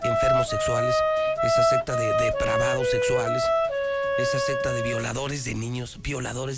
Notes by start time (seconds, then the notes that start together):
0.00 E5
0.47 D#5
1.36 E5
1.87 D#5
2.33 C#5
2.78 B4
3.24 E5
3.69 C#5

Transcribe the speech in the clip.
enfermos sexuales, esa secta de depravados sexuales, esa secta de violadores de niños, violadores